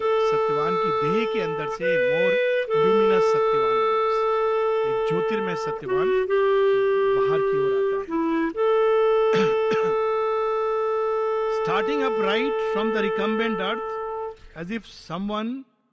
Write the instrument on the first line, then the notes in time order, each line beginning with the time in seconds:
clarinet
0.00 A4
1.80 B4
2.67 A4
5.85 F#4
6.26 G4
8.07 E4
8.54 A4